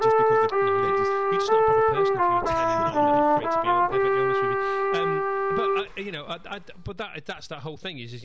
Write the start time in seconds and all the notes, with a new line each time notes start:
0.00 A4
0.51 G4
1.47 A4
1.94 G4
2.18 F4
2.44 E4
2.93 D4
3.42 E4
3.65 F4
3.91 G4